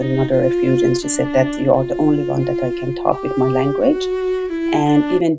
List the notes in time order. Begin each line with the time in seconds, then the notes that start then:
0.00 D#4
0.32 F4
1.02 D4
1.74 F4
3.12 G4
3.81 F#4
4.49 E4
4.87 D4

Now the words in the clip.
in another refuge and she said that you are the only one that i can talk with my language and even